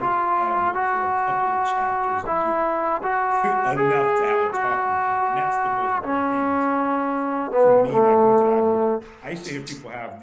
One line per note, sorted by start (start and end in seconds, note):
0.00 0.74 F4
0.74 2.24 F#4
2.26 3.01 E4
3.02 3.76 F#4
3.76 4.51 G#4
4.52 6.02 F#4
6.02 7.51 C#4
7.51 7.88 B3
7.89 9.01 A3